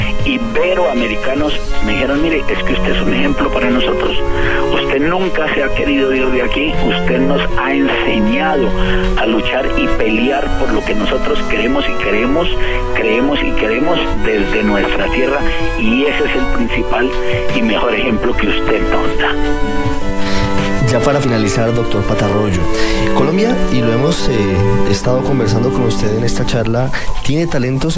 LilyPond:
<<
  \new Staff \with { instrumentName = "violin" } { \time 4/4 \tempo 4 = 72 dis''2 f''8 dis''4.~ | dis''4 cis''4 dis''2 | f''8 dis''8 cis''2 dis''8 e''8 | fis''4 e''2 dis''4 |
e''4 fis''4 gis''4 fis''4 | d''2 e''4 fis''4 | e''2 d''4 cis''4 | d''4 b'4 g'2 | }
  \new Staff \with { instrumentName = "violin" } { \time 4/4 c''2 cis''2 | c''4 gis'4 c''2~ | c''4 ais'2 b'8 cis''8 | dis''2 cis''4 b'4~ |
b'8 ais'8 b'2 cis''4 | b'2 a'2 | b'4 a'8 g'8 f'8 g'8 a'4~ | a'4 g'4 d'2 | }
  \new Staff \with { instrumentName = "viola" } { \time 4/4 gis'2. ais'4 | gis'8 fis'8 f'4 gis'2 | a'4 f'4 fis'4. e'8 | dis'8 cis'8 b4 fis'2 |
e'4 fis'4 e'4 cis'4 | fis'4 g'4 e'4 d'8 cis'8 | d'4 cis'4 d'4 e'4 | d'2 b2 | }
  \new Staff \with { instrumentName = "cello" } { \time 4/4 gis2 cis'4 fis4 | gis4 cis4 gis2 | f4 ais4 fis4 b4~ | b8 ais8 gis4 ais4 b4 |
cis'4 dis'4 e'4 ais4 | b2 cis'4 d'4 | g4 a4 ais4 a8 g8 | fis8 d8 g4 g,2 | }
>>